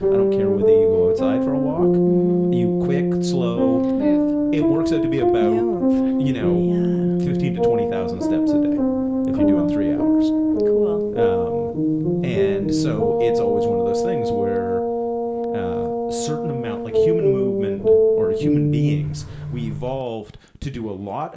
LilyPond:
\new Staff \with { instrumentName = "tuba" } { \time 4/4 \tempo 4 = 101 g4 a4 c'4 f4~ | f2 c'8. d'4 e'16~ | e'8. f'4 c'4 f4~ f16~ | f8. ais4 dis'8 d'8 c'4 d'16~ |
d'8. dis'4 gis4 ais4 dis16~ | dis16 f8 g8 dis8 ais2~ ais16~ | ais1~ | ais8 a8 g4 a4 d4 | }